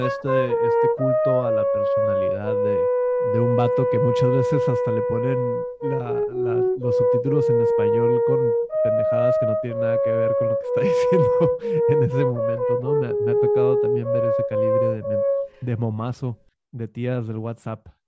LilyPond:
\new Staff \with { instrumentName = "horn" } { \time 4/4 \tempo 4 = 124 cis''8 c''8 ais'4 dis''4 cis''4~ | cis''4 b'2.~ | b'1 | ais'8 gis'8 fis'4 b'4 ais'4~ |
ais'2 dis''2 | cis''2 b'2 | ais'4 b'8 cis''8 b'8 a'8 gis'4~ | gis'4 cis''4 c''4 cis''4 | }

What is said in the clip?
Este, este culto a la personalidad de, de un vato que muchas veces hasta le ponen la, los subtítulos en español con pendejadas que no tienen nada que ver con lo que está diciendo en ese momento, ¿no? Me, me ha tocado también ver ese calibre de, mem- de momazo de tías del WhatsApp.